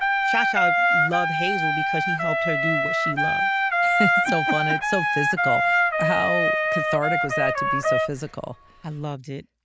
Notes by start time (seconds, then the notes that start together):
0.00 G5
0.54 F5
1.11 G5
2.18 E5
3.16 G5
3.71 F5
4.25 G5
4.80 G#5
5.36 F5
5.91 D#5
7.01 F5
7.29 D#5
7.54 C#5
7.83 D#5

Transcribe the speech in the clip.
Cha Cha loved Hazel because he helped her do what she loved. it's so fun. It's so physical. How cathartic was that to be so physical? I loved it.